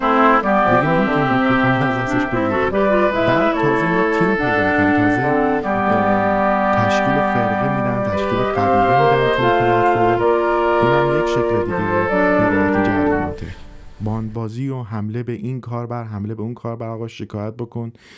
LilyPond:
<<
  \new Staff \with { instrumentName = "flute" } { \time 4/4 \tempo 4 = 144 c''4 d''4 e''2~ | e''2~ e''8 d''4 e''8~ | e''8 cis''2 fis''4.~ | fis''4. d''2~ d''8~ |
d''1 | dis''8 f''4. dis''8 f''4.~ | f''8 d''2.~ d''8 | c''4 d''4 ais'4 a'4 | }
  \new Staff \with { instrumentName = "oboe" } { \time 4/4 e'4 g'2.~ | g'2 a'8 b'4.~ | b'8 a'2.~ a'8~ | a'4. g'2~ g'8~ |
g'2.~ g'8 b'8~ | b'8 c''2.~ c''8~ | c''8 ais'2.~ ais'8 | a'2~ a'8 g'4 fis'8 | }
  \new Staff \with { instrumentName = "clarinet" } { \time 4/4 c'4 b4 c'2~ | c'4 d'8 e'8 fis'8 g'8 f'8 e'8~ | e'2~ e'8 d'4.~ | d'8 c'4 b2~ b8~ |
b2.~ b8 g'8~ | g'2~ g'8 f'4.~ | f'1~ | f'4 d'2. | }
  \new Staff \with { instrumentName = "bassoon" } { \time 4/4 a4 g8 f8 e8 d8 c4~ | c4. c'4 g4 gis8~ | gis8 a2 d'4.~ | d'8 d4 g2~ g8~ |
g1~ | g8 c'4 ais4 a4.~ | a8 ais2.~ ais8 | f4 fis4 g4 d4 | }
>>